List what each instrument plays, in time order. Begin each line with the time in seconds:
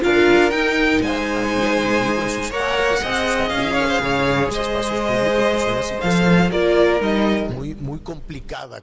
0.00 cello D4, viola F4, violin A#4 F5
0.50 viola D#4, cello D#4, violin G5
1.00 cello G#3, violin C5 G#5
2.49 cello A#3, viola A#4, violin C#5 F#5
3.01 cello C4, viola G#4, violin D#5
3.48 cello C#4, violin F5
3.73 violin C#5
3.88 violin C5
4.00 cello C#3, violin C#5
4.48 cello G#3, violin C5 D#5
6.00 cello F3, viola A4, violin F5
6.51 cello A#3, viola F4, violin A#4 D5
6.99 cello G3, viola D#4, violin D#5